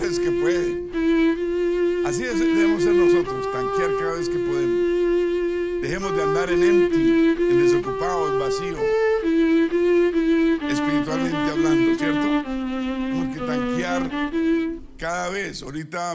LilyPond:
\new Staff \with { instrumentName = "viola" } { \time 4/4 \tempo 4 = 130 f'2 e'4 f'4~ | f'4 e'4 f'4 g'4~ | g'4 f'2.~ | f'4 g'4 f'4 e'4 |
f'4 g'2 a'4 | e'4 f'4 e'4 d'4 | c'8 d'8 e'4 d'4 c'4~ | c'4 b4 c'8 d'8 e'4 | }